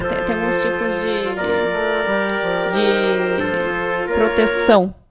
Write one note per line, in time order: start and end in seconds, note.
0.00 1.35 F3
0.00 2.04 F4
0.00 1.36 A4
0.00 1.36 C5
1.36 1.71 A#3
1.36 3.39 A#4
1.36 2.71 D5
1.72 2.06 A3
2.05 2.40 G3
2.05 3.40 G4
2.42 2.71 F3
2.71 3.39 D#3
2.71 4.08 C5
3.39 4.06 F3
3.39 4.77 F4
3.39 4.06 A4
4.06 4.74 A#3
4.06 4.75 A#4
4.06 4.77 C#5